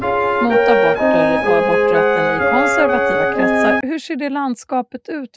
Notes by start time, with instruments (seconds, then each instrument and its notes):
0.00 tuba C#4, trombone F4, horn G#4, trumpet F5
0.49 tuba A#3, trombone A#4, horn C#5, trumpet G5
0.95 tuba C4, trombone D#4, horn D#5, trumpet G#5
1.42 tuba G#3, trombone G#4, horn C5
1.93 trumpet F#5
2.38 tuba C#4, horn C#5, trumpet F5
2.88 trumpet F#5
3.33 tuba C4, horn D#5, trumpet G#5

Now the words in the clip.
mot aborter och aborträtten i konservativa kretsar. Hur ser det landskapet ut?